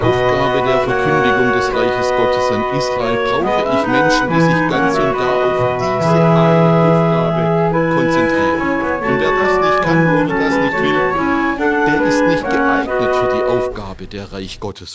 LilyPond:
<<
  \new Staff \with { instrumentName = "clarinet" } { \time 4/4 \tempo 4 = 140 dis''4. e''8 fis''2 | dis''2. cis''4 | dis''8 e''8 fis''4 gis''4 fis''8 e''8 | dis''4. e''2~ e''8~ |
e''2 gis''2~ | gis''4 a''4. gis''4. | a''2 gis''4 fis''4 | gis''4 fis''4 dis''2 | }
  \new Staff \with { instrumentName = "flute" } { \time 4/4 b'2 cis''2 | b'2. cis''4 | b'2. cis''4 | b'1~ |
b'4 gis'4 b'2 | cis''2 d''4 b'4 | a'8 b'8 cis''2 a'4 | b'4 cis''4 b'2 | }
  \new Staff \with { instrumentName = "clarinet" } { \time 4/4 fis'1~ | fis'1 | b8 cis'8 dis'4 e'8 dis'8 cis'8 fis'8~ | fis'2 gis'2~ |
gis'2 e'2~ | e'4 fis'2 e'8 d'8 | cis'4 fis'4 e'4 d'4~ | d'4 cis'4 fis'2 | }
  \new Staff \with { instrumentName = "double bass" } { \time 4/4 b,4 b4 ais2 | b2. ais4 | gis4 b4 e4 ais4 | b4 b,4 e2~ |
e2. e'8 dis'8 | cis'8 b8 a8 gis8 fis4 e4 | fis8 gis8 a8 b8 cis'4 d'4 | gis4 ais4 b2 | }
>>